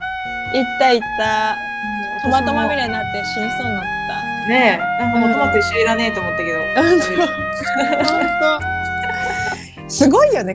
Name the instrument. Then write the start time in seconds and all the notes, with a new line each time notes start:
trumpet
0.00 F#5
1.00 G#5
2.87 F#5
3.81 G#5
4.78 F5
5.72 D#5
7.64 F5
8.60 F#5